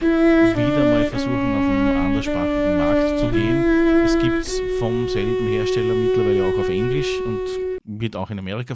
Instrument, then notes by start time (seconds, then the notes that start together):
viola
0.01 E4
0.55 D4
1.13 C#4
2.25 D4
3.32 E4
4.47 F#4